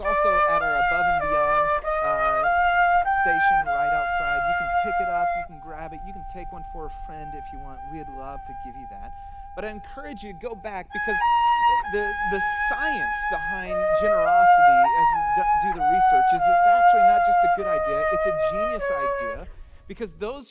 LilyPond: \new Staff \with { instrumentName = "flute" } { \time 4/4 \tempo 4 = 99 d''4 f''4 d''4 dis''4 | f''4 g''4 f''2~ | f''4 g''2.~ | g''1~ |
g''2 gis''8 ais''4 gis''8~ | gis''2~ gis''8 dis''4 f''8~ | f''8 ais''8 gis''4 fis''4 f''4~ | f''4 dis''2 cis''4 | }